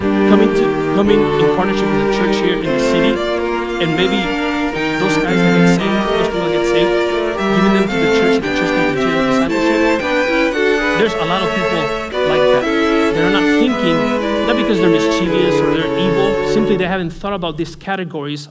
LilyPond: <<
  \new Staff \with { instrumentName = "violin" } { \time 4/4 \tempo 4 = 114 g'2 a'4 ais'4~ | ais'4 c''4 d''8 ais'8 f''4~ | f''4 g''4 f''4 dis''4 | d''2 e''4 f''4 |
g''4 e''4 a''4 g''4 | fis''4 e''2 d''4 | e''4 fis''4 e''4 d''4 | cis''4 b'4 cis''2 | }
  \new Staff \with { instrumentName = "violin" } { \time 4/4 d'4 g'4 fis'4 g'4~ | g'4 f'2. | ais'2 a'4 ais'4~ | ais'2. a'4 |
g'2 c''4 b'4 | a'8 b'8 cis''2 b'4 | a'2 b'2 | a'4 gis'4 a'2 | }
  \new Staff \with { instrumentName = "viola" } { \time 4/4 ais2 d'2 | dis'4 c'4 ais4. c'8 | d'4 dis'8 d'8 c'4 g'4 | f'2 g'4 c'4 |
d'4 c'4 e'4 d'8 e'8 | fis'8 gis'8 a'2 fis'4 | e'4 d'4 b4 e'4~ | e'2. fis'4 | }
  \new Staff \with { instrumentName = "cello" } { \time 4/4 g4 dis4 d4 g4~ | g4 a4 ais2~ | ais4 dis4 f4 g8 a8 | ais4. a8 g4 a4 |
b4 c'4 a4 b8 cis'8 | d'4 a2 b4 | cis'4 d'4 gis2 | a4 d4 cis4 d4 | }
>>